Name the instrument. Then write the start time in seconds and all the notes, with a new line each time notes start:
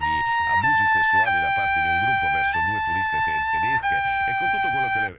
trumpet
0.00 A#5
0.62 A5
1.25 G5
2.53 A5
3.82 G5